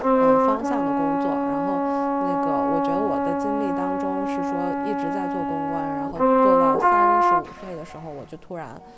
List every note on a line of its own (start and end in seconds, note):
0.00 0.58 C4
0.58 6.15 C#4
6.16 6.78 C4
6.81 7.43 F4